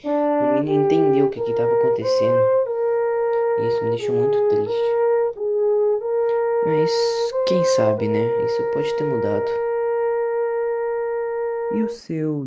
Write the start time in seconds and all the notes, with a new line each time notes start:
0.04 D4
0.65 G4
1.36 A#4
2.01 C5
2.66 A#4
3.99 G#4
4.66 A#4
5.35 G#4
6.00 A#4
7.31 C5
7.98 A#4